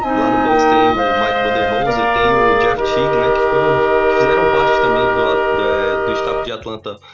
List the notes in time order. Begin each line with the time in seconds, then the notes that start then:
0.00 C4 D#4 D#5 G#5
0.48 A#3 G5
0.93 G#3 C5 F5
1.84 A#3 A#4 D5
2.32 G#4
2.75 D#3 G4 A#4 D#5